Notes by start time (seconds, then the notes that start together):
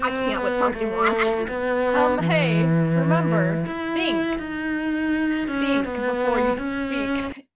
0.00 C4
0.36 B3
0.74 A3
1.48 B3
2.19 E3
3.66 E4
4.38 D#4
5.47 C#4
5.84 B3
6.57 C#4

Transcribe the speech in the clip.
I can't with Tarkin watch. Um, hey, remember, think. Think before you speak.